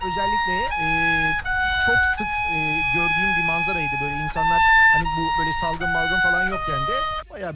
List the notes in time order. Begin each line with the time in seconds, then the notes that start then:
0.00 A#5
0.70 G#5
1.44 F#5
2.17 G#5
4.34 A5
5.04 A#5
5.80 F#5
6.51 D#5